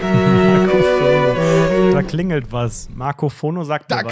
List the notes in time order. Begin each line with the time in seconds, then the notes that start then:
0.00 F#3 F#4 A#4 E5
0.66 B3 B4 D5
1.34 E3 G4 C#5
1.67 F#3 F#4 A#4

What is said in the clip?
Marco Fono. Da klingelt was. Marco Fono sagt Da mir was.